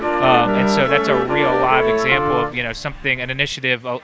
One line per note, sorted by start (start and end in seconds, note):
0.00 0.23 A#3
0.00 0.84 D4
0.00 0.41 F4
0.00 0.42 D5
0.24 0.44 A3
0.44 0.85 G3
0.44 0.85 A#4
0.44 1.29 E5
0.86 1.26 A3
0.86 1.27 C#4
0.86 1.06 A4
1.06 1.26 G4
1.26 1.67 A#3
1.26 1.69 D4
1.26 1.47 F4
1.26 1.70 D5
1.48 1.69 G4
1.69 2.10 A3
1.69 2.09 E4
1.69 2.52 A4
1.69 2.11 C#5
2.09 2.53 D3
2.09 2.50 F4
2.09 2.52 D5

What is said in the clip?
um, and so that's a real live example of you know something an initiative uh,